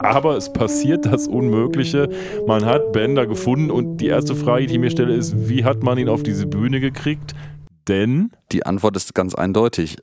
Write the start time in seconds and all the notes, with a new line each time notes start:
0.00 C#4
0.65 D4
1.32 G#3
1.63 E3
1.98 F#3
2.30 G#3
2.65 A3
2.98 G#3
3.31 F#3
3.64 E3
3.99 D3
4.67 E3
5.31 A2
5.99 D3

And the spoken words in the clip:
Aber es passiert das Unmögliche. Man hat Bänder gefunden und die erste Frage, die ich mir stelle, ist, wie hat man ihn auf diese Bühne gekriegt? Denn die Antwort ist ganz eindeutig.